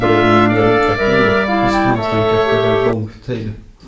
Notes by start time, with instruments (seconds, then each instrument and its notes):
0.00 bassoon D4, clarinet F4, oboe E5, flute F5
0.49 clarinet A4, oboe D5
0.97 bassoon G3, clarinet A#4, flute E5
1.47 clarinet E4, flute F5
1.72 flute G5
1.94 bassoon A3, oboe C#5, flute E5
2.00 clarinet A4
2.45 clarinet G4